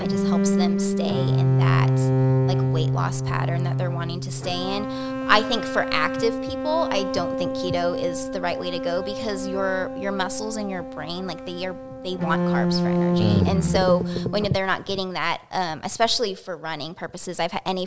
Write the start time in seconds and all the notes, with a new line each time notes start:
0.00 G3
1.10 C3
4.46 C4
12.19 F3